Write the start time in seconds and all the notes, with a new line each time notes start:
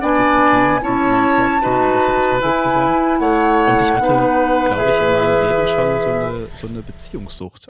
0.00 B3 D4 D5 G#5
0.81 C#4 E4 C#5 A5
1.61 D#4 F#4 B4
2.40 E4 G#5
3.18 A3 C#5 F#5
3.98 B3 D#4 B4
4.75 E3 G#4 E5